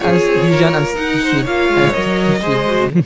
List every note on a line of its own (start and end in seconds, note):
0.00 0.23 C#4
0.00 0.94 F4
0.00 0.49 G#4
0.00 0.95 C#5
0.24 0.48 C4
0.48 0.97 A#3
0.48 1.22 A#4
0.94 1.42 D#4
0.94 1.45 D#4
0.94 1.44 F#5
1.23 1.40 C5
1.40 1.68 A#3
1.40 2.37 C#5
1.46 1.93 F4
1.46 1.92 F5
1.68 1.93 G#3
1.92 2.40 F#3
1.92 2.41 A#4
1.92 2.89 D#5
2.40 2.89 G#3
2.40 2.65 G#4
2.40 2.90 C5
2.66 2.90 F#4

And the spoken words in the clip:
ens- Hijyen Enstitüsü. Evet. Enstitüsü diye.